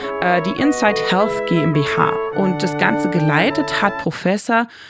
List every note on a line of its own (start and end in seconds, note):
0.00 0.58 C#4
0.00 0.57 E4
0.00 0.26 G#4
0.00 0.58 C#5
0.26 0.55 A#4
0.57 0.87 B3
0.57 1.14 F#4
0.57 1.69 B4
0.57 1.16 D#5
0.88 1.15 A3
1.15 1.73 G#3
1.15 2.30 E4
1.15 1.73 E5
1.69 4.00 A4
1.69 2.31 C#5
1.76 2.32 A3
2.32 2.89 D3
2.32 3.47 D4
2.32 3.17 F#5
2.89 3.46 D4
3.17 3.46 G5
3.47 4.04 C#4
3.47 4.04 E4
3.47 4.04 A5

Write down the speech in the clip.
äh, die Insight Health GmbH. Und das Ganze geleitet hat Professor